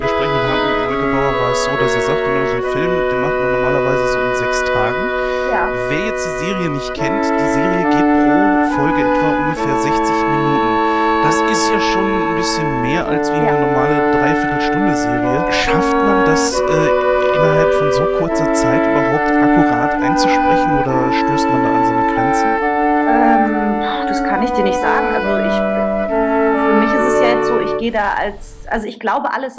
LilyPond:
<<
  \new Staff \with { instrumentName = "flute" } { \time 4/4 \tempo 4 = 69 e''2. dis''4~ | dis''1 | e''4 fis''4 gis''4 a''4~ | a''2. fis''4~ |
fis''2. d''4~ | d''4 e''4 fis''4 g''4 | a''4. g''8 fis''8 g''8 fis''4~ | fis''4 e''4. d''4. | }
  \new Staff \with { instrumentName = "oboe" } { \time 4/4 b'4 cis''2 b'4~ | b'1 | a'2 b'4 cis''4~ | cis''2. a'4~ |
a'4. b'8 cis''4 b'4~ | b'4 a'2 b'4 | a'1 | b'2 a'2 | }
  \new Staff \with { instrumentName = "clarinet" } { \time 4/4 gis'2 fis'2~ | fis'1 | e'4 d'2 e'4~ | e'2. d'4~ |
d'2 cis'4 fis'4 | g'4 e'4 d'2 | e'2 d'2~ | d'2 cis'4 fis'4 | }
  \new Staff \with { instrumentName = "bassoon" } { \time 4/4 e'8 dis'8 cis'8 b8 ais4 b4~ | b1 | cis'4 d'4 b4 a4~ | a2. d4~ |
d4 d'4 ais4 b4~ | b4 cis'4 d'4 b4 | cis'2 d'4. cis'8 | b8 a8 g4 a4 d4 | }
>>